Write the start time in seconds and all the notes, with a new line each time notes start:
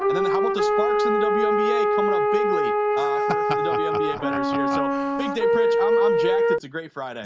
0.00 G4
0.57 G#4
4.21 C#4
5.39 A#4